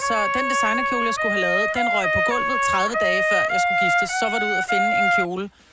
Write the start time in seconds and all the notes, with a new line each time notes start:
0.00 C#5
1.16 D#5
1.75 F5
2.03 D#5
2.30 C#5
2.93 D#5
3.49 F5
4.08 F#5
4.68 F5